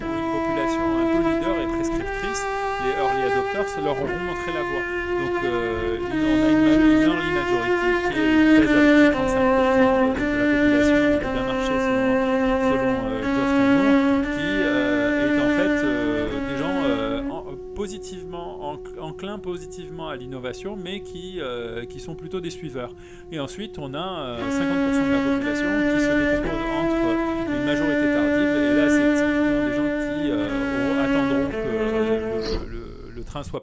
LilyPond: \new Staff \with { instrumentName = "cello" } { \time 4/4 \tempo 4 = 59 e'2 g'2 | f'2 dis'4 f'4 | dis'8 d'8 c'4 d'4 c'4~ | c'4 cis'4 d'2 |
cis'4 fis'2.~ | fis'1 | cis'4 d'4 e'4 d'4~ | d'2 cis'4 a4 | }